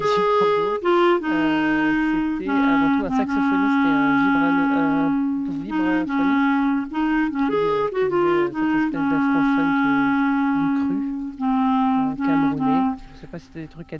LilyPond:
\new Staff \with { instrumentName = "clarinet" } { \time 4/4 \tempo 4 = 148 gis'2 f'4 dis'4~ | dis'2 cis'4. c'8 | cis'1~ | cis'2 dis'4 cis'4~ |
cis'4 dis'4 cis'8 gis'4 fis'8 | f'4 dis'4 cis'2~ | cis'1 | c'2 cis'4 c'4 | }